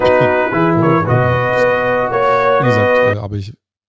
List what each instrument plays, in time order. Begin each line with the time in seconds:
0.00 tuba B3, trombone D#4, horn F#4, trumpet B4
0.51 tuba E3, trombone E4, horn G#4
0.80 horn A#4, trumpet C#5
1.03 tuba B2, trombone F#4, horn B4, trumpet D#5
1.57 tuba B3
2.10 tuba A#3, trumpet C#5, horn C#5
2.62 tuba B3, horn B4, trumpet D#5